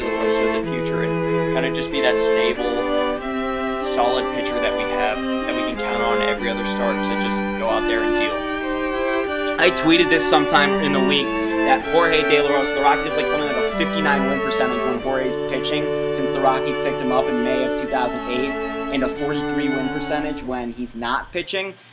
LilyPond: <<
  \new Staff \with { instrumentName = "violin" } { \time 4/4 \tempo 4 = 94 c''4 b'2 c''4 | d''4 e''4 d''2 | dis''4 f''4 g''2 | a''4 g''2 a''4~ |
a''8 ais''4 a''4 g''4 fis''8~ | fis''8 g''8 fis''8 e''2 d''8~ | d''1 | e''2 fis''2 | }
  \new Staff \with { instrumentName = "violin" } { \time 4/4 a'4 gis'2 a'4 | g'1~ | g'4 c''4 b'2 | d''4. c''4 d''8 e''8 d''8~ |
d''4. cis''8 c''8 e''4 d''8~ | d''2~ d''8 cis''4 a'8~ | a'1~ | a'1 | }
  \new Staff \with { instrumentName = "viola" } { \time 4/4 e'1 | d'4 c'4 d'2 | c'8 dis'8 gis'4 d'2 | f'4 g'2~ g'8 fis'8~ |
fis'8 g'8 fis'8 e'4 a'4.~ | a'8 g'8 a'8 b'4 a'8 g'8 fis'8~ | fis'1 | cis'2 d'4 cis'4 | }
  \new Staff \with { instrumentName = "cello" } { \time 4/4 a4 e2 a4 | b4 c'2 b4 | c'4 gis4 g2 | d'4 dis'4 e'8 d'8 c'8 d'8~ |
d'8 g4 a4 cis'4 d'8 | cis'8 b8 a8 g4 a4 d8~ | d2. d'4 | a2 d2 | }
>>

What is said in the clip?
La Rosa of the future and kind of just be that stable, solid pitcher that we have that we can count on every other start to just go out there and deal. I tweeted this sometime in the week that Jorge De La Rosa, the Rockies have like something like a 59 win percentage when Jorge's pitching since the Rockies picked him up in May of 2008, and a 43 win percentage when he's not pitching.